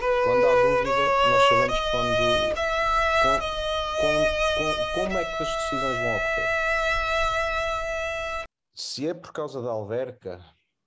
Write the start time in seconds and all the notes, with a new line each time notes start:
0.00 B4
0.85 C#5
1.68 D#5
2.56 E5
3.40 D#5
5.10 E5